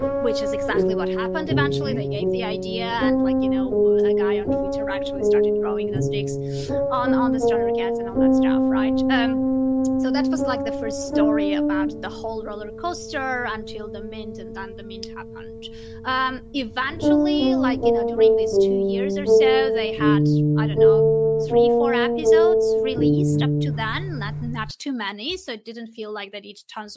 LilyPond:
\new Staff \with { instrumentName = "tuba" } { \time 4/4 \tempo 4 = 81 cis'4 fis4 cis4 fis4 | c'4 gis4 cis'4 gis4 | cis4 cis'8 c'8 ais4 c'4~ | c'2 cis'4 d'4 |
a1~ | a2. d'8 c'8 | ais8 a8 g4 a4 d4 | a4 ais4 a4 d4 | }